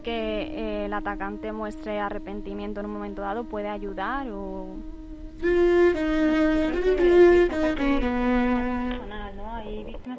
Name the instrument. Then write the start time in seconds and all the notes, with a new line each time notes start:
viola
0.00 D#4
5.43 F4
5.94 D#4
6.73 F4
6.82 F#4
6.98 F4
7.50 D#4
7.77 C#4
8.00 B3